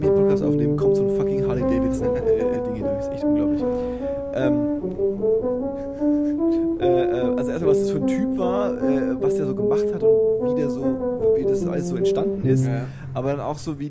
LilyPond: \new Staff \with { instrumentName = "tuba" } { \time 4/4 \tempo 4 = 150 g4 d4 g2 | c'4 b8 a8 b4 cis'4 | d'4 b4 cis'4 d'4 | fis8 g8 a8 b8 cis'4 d'4 |
e'4 f'4 b4 g4 | c'4 b4 c'4 g4 | gis4 a4 b4 c'8 b8 | a8 g8 f4 g4 c4 | }